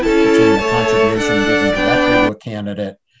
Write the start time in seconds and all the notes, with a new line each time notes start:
0.00 E4 A4 A5
0.07 C#4
0.58 A3 A4 C#5
1.16 D4 D5 F#5
1.75 B3 D4 G5